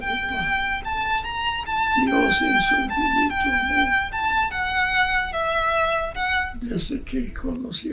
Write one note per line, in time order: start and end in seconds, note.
0.00 0.82 G5
0.84 1.23 A5
1.23 1.64 A#5
1.66 2.06 A5
2.06 2.88 G5
2.89 3.29 A5
3.29 4.11 G5
4.11 4.51 A5
4.51 5.32 F#5
5.32 6.14 E5
6.14 6.55 F#5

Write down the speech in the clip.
de pan. Dios en su infinito amor, desde que conocí